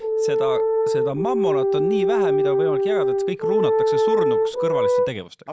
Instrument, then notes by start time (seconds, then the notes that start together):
horn
0.00 A4
1.15 G4
3.39 A4
4.53 B4